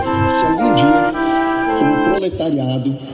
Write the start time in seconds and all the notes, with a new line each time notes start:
0.00 C4 E4 C5 A5
0.57 D4 F4 A#4 F5
1.12 E4 G4 G5
1.65 A3 C5